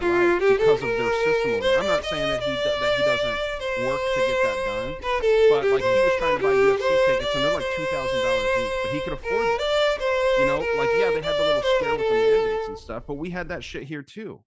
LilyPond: \new Staff \with { instrumentName = "violin" } { \time 4/4 \tempo 4 = 150 f'4 g'8 a'8 ais'2 | c''8 d''8 dis''4 d''2~ | d''4 c''2.~ | c''8 b'8 a'4 g'8 c''4 b'8 |
g'4 c''4 d''4 c''4~ | c''2. ais'4 | d''4 c''4. ais'4. | d''4 c''8 ais'8 a'2 | }